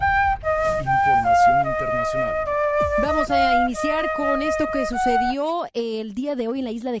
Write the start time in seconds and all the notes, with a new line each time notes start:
0.00 G5
0.42 D#5
0.85 G5
1.24 F5
1.63 D#5
2.46 D5
3.06 D#5
3.28 F5
3.73 D#5
4.91 F#5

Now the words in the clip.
Información internacional. Vamos a iniciar con esto que sucedió el día de hoy en la isla de